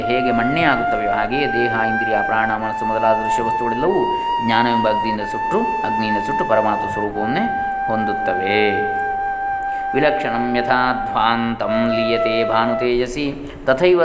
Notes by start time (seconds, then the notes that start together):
0.00 F5
1.30 G5
2.59 A5
3.87 A#5
5.18 A5
7.08 G5
11.62 E5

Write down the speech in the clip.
ಹೇಗೆ ಮಣ್ಣೆ ಆಗುತ್ತವೆ ಹಾಗೆಯೇ ದೇಹ, ಇಂದ್ರಿಯ, ಪ್ರಾಣ, ಮನಸ್ಸು ಮೊದಲಾದ ದೃಶ್ಯ ವಸ್ತುಗಳೆಲ್ಲವೂ ಜ್ಞಾನವೆಂಬ ಅಗ್ನಿಯಿಂದ ಸುಟ್ಟು ಅಗ್ನಿಯಿಂದ ಸುಟ್ಟು ಪರಮಾತ್ಮ ಸ್ವರೂಪವನ್ನೇ ಹೊಂದುತ್ತವೆ. ವಿಲಕ್ಷಣಂ ಯಥಾಧ್ವಾಂತಂ ಲೀಯತೆ ಭಾನುತೇಜಸಿ ತಥೈವ